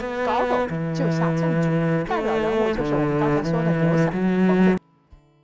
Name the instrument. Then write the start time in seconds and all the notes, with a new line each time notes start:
cello
0.00 B3
0.69 E3
2.07 A3
2.77 D3
3.43 E3
4.12 F#3